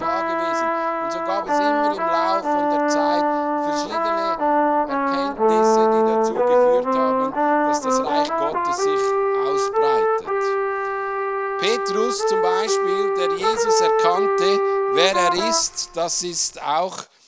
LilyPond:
\new Staff \with { instrumentName = "trombone" } { \time 4/4 \tempo 4 = 123 e'2. d'4 | e'4 d'2. | e'4 d'4 cis'4 a4~ | a4 b4 c'4 d'4 |
c'8 d'8 e'8 f'8 g'2 | a'4 g'2.~ | g'4 a'4 g'4. a'16 ais'16 | a'4 g'2 f'8 e'8 | }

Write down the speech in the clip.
da gewesen. Und so gab es immer im Lauf von der Zeit verschiedene Erkenntnisse, die dazu geführt haben, dass das Reich Gottes sich ausbreitet. Petrus zum Beispiel, der Jesus erkannte, wer er ist, das ist auch